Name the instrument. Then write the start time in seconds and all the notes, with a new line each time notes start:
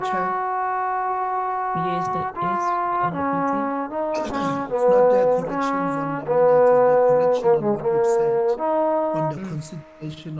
trombone
0.00 F#4
2.35 F4
3.12 C#4
3.90 D#4
4.30 C#4
4.69 B3
5.47 C#4
6.27 B3
7.41 A#3
7.59 G#3
7.80 A#3
8.57 D#4